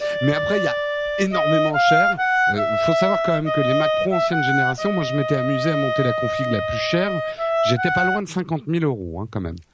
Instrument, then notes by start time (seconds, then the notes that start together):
clarinet
0.00 D5
1.30 D#5
1.72 F5
2.16 F#5
2.55 E5
3.44 D#5
4.09 E5
4.30 F#5
4.77 D#5
7.36 E5
7.76 F#5